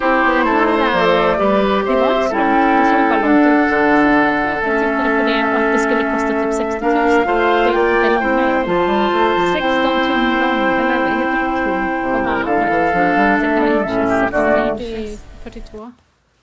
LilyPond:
<<
  \new Staff \with { instrumentName = "flute" } { \time 4/4 \tempo 4 = 130 c''2 d''2 | e''4 g''2 fis''4~ | fis''2 e''2~ | e''2~ e''8. f''4~ f''16~ |
f''8. g''2 a''4~ a''16~ | a''8. g''2.~ g''16~ | g''2. f''4~ | f''4 e''8 d''8 e''4 d''4 | }
  \new Staff \with { instrumentName = "oboe" } { \time 4/4 g'4 a'8 c''4. b'4 | c''4 a'2.~ | a'1~ | a'2~ a'8. ais'4 c''16~ |
c''8. d''4 c''2~ c''16~ | c''1~ | c''2~ c''8 ais'8 a'4~ | a'2~ a'8 g'8 fis'4 | }
  \new Staff \with { instrumentName = "clarinet" } { \time 4/4 e'2 a'4 g'4~ | g'4 e'2 d'4~ | d'2 cis'2~ | cis'2~ cis'8. d'4 f'16~ |
f'4.~ f'16 e'4 f'4~ f'16~ | f'8. e'2.~ e'16~ | e'1 | d'2 cis'4 a4 | }
  \new Staff \with { instrumentName = "bassoon" } { \time 4/4 c'8 b8 a4 f4 g4 | c'4 cis'2 d'4 | d2 a2~ | a2~ a8. ais4 a16~ |
a8. ais4 c'4 f8 g8 a16~ | a16 f8 c'2.~ c'16~ | c'2 c4 d8 e8 | f8 g8 a4 a,4 d4 | }
>>